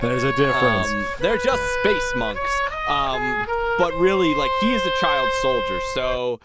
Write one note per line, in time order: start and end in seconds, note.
0.00 1.15 C#5
1.20 2.34 B4
2.34 2.70 C#5
2.70 3.08 D#5
3.12 3.47 G#4
3.47 3.85 A#4
3.88 6.17 C5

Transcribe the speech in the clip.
There's a difference. Um, they're just Yeah. space monks. Um, but really, like he is a child soldier. So